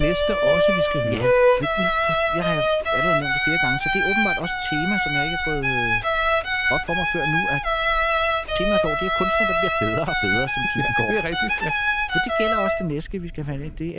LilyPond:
\new Staff \with { instrumentName = "violin" } { \time 4/4 \tempo 4 = 149 d''2. b'4 | e''2 dis''4 e''4 | fis''4. g''4. fis''4~ | fis''2 gis''4 e''4 |
fis''4 gis''2 e''4~ | e''4 dis''4 e''2~ | e''4 fis''4 gis''2 | fis''8 gis''16 a''16 gis''4 fis''8 e''4. | }